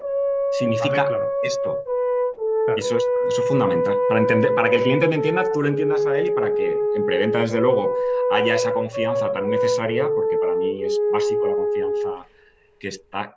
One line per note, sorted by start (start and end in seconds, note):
0.00 1.85 C#5
1.85 2.32 B4
2.37 2.80 A4
2.80 5.14 B4
5.14 5.61 A4
5.62 7.49 G#4
7.50 8.90 B4
8.91 9.35 C#5
9.35 9.82 B4
9.84 10.77 A4
10.77 12.18 G#4